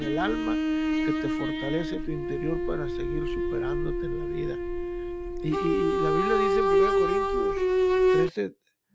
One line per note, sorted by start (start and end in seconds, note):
0.00 2.07 D#4
2.07 5.51 F4
5.51 7.56 G4
7.56 8.25 F#4